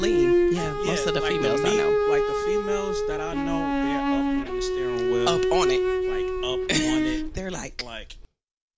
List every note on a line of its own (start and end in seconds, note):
0.00 0.56 F4
0.56 3.32 G#4
3.32 4.43 C#4
4.47 6.69 F#4
6.69 7.25 D#4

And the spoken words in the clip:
lean. Yeah, Yeah, most of the like females I know Like the females that I know, they're up on the steering wheel. up on it. Like up on it. They're like like,